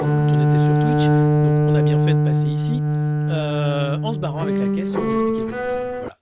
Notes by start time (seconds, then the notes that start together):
0.00 D3
4.39 G3
4.97 A3
5.50 B3